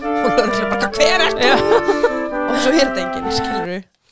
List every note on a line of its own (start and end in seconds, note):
0.00 0.45 D4
0.00 0.46 A4
0.00 0.90 D5
0.00 0.46 F5
0.45 0.91 G3
0.45 0.90 A#4
0.45 0.69 E5
0.69 0.80 F5
0.80 0.91 G5
0.90 1.40 A3
0.90 1.12 A4
0.90 1.36 C#5
0.90 1.39 E5
1.16 1.39 G4
1.37 1.84 D3
1.37 2.07 F4
1.37 2.29 A4
1.37 2.73 D5
1.84 2.07 D4
2.07 2.28 C4
2.07 2.29 E4
2.28 2.72 B3
2.28 2.74 D4
2.28 3.21 G4
2.72 3.18 C4
2.72 3.65 C4
2.72 3.19 E5
3.20 3.65 A3
3.20 3.65 A4
3.20 3.65 F#5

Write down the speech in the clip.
og lögurlega bara, hver er þú? og svo er þetta enginn, skilur